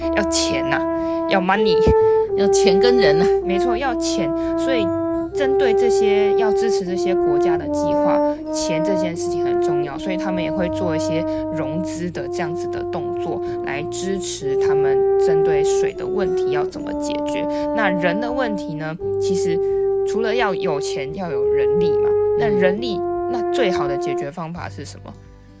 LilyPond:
\new Staff \with { instrumentName = "horn" } { \time 4/4 \tempo 4 = 79 e'2 a'4 g'4~ | g'8 f'8 e'2 g'4~ | g'4 f'4 d'4 dis'4 | f'4 dis'2. |
f'2. g'4~ | g'4 fis'4 d'2~ | d'4 g'2. | gis'2 f'2 | }